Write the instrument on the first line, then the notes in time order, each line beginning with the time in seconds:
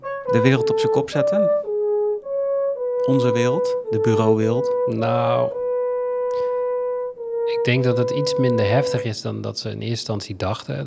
horn
0.02 C#5
0.25 B4
0.54 A4
1.12 D5
1.63 G#4
2.22 C#5
2.75 B4
3.84 A4
4.39 B4
4.96 C#5
5.50 B4
7.16 A#4
7.72 B4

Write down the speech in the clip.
de wereld op zijn kop zetten? Onze wereld, de bureauwereld? Nou, ik denk dat het iets minder heftig is dan dat ze in eerste instantie dachten.